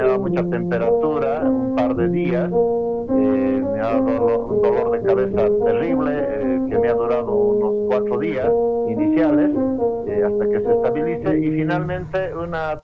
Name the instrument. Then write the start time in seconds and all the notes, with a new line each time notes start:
tuba
0.00 G3
0.24 F3
0.82 A#3
1.40 C4
1.96 F3
2.51 A#3
3.07 C4
3.61 C#4
3.91 C4
4.17 A#3
4.49 G#3
4.74 A#3
5.02 G3
5.32 G#3
5.60 A#3
5.87 C4
6.17 C#4
6.41 C4
6.72 A#3
7.26 G#3
8.42 A#3
8.96 D#4
9.24 D4
9.55 C4
9.78 A#3
10.08 G#3
10.64 A#3
11.23 D#3